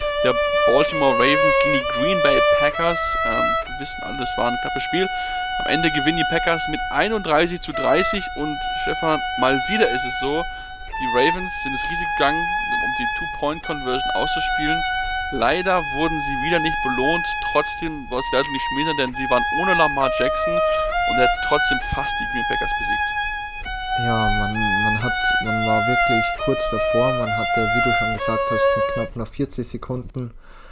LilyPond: \new Staff \with { instrumentName = "violin" } { \time 4/4 \tempo 4 = 66 d''4 cis''4 d''4 e''4 | fis''1~ | fis''8 e''8 fis''2. | a''8 gis''2~ gis''8 fis''4~ |
fis''4 gis''2. | ais''4 gis''4 dis''4 f''8 fis''8 | gis''2 fis''4 gis''8 fis''8 | f''4 dis''4 f''4 cis''4 | }